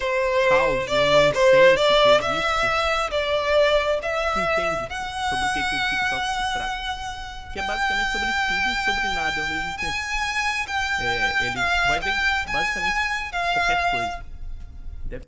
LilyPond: \new Staff \with { instrumentName = "violin" } { \time 4/4 \tempo 4 = 135 c''2 d''4 c''4 | d''4 e''2 d''4~ | d''4 e''2 fis''4~ | fis''1~ |
fis''4 g''2.~ | g''2 gis''2 | g''2 f''4 g''4 | gis''2 f''2 | }